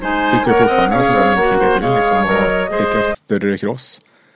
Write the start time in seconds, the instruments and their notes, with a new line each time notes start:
0.00 bassoon G#3, clarinet D#4, oboe C5, flute G#5
0.44 bassoon A#3, clarinet A#4, oboe C#5, flute F#5
0.66 bassoon C4, oboe D#5
0.90 bassoon C#4, clarinet G#4, oboe C#5, flute F5
1.12 bassoon C4
1.34 bassoon A#3, clarinet F#4, flute F#5
1.59 oboe C5
1.79 bassoon G#3, clarinet G#4, oboe C#5, flute F5
2.25 bassoon F#3, clarinet A#4, flute D#5
2.68 bassoon G#3, clarinet G#4, oboe C5